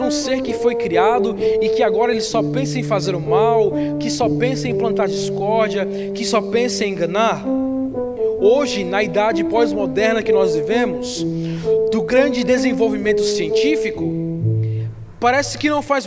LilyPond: \new Staff \with { instrumentName = "tuba" } { \time 4/4 \tempo 4 = 129 d'8 c'8 ais4 a8 g8 a4~ | a4 d2 a4 | d'4 d4 g2~ | g1 |
c'4 b8 a8 b2 | e'8 d'8 c'8 b8 a4 b4 | e4 a4 b4 c'4 | gis4 a4 e4 a,4 | }